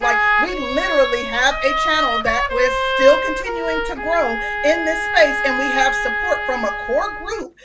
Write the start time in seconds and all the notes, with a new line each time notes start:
0.00 G#4
0.47 C#5
1.50 D#5
2.24 C#5
2.49 C5
3.45 A#4
3.96 G#4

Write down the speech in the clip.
Like we literally have a channel that was still continuing to grow in this space, and we have support from a core group.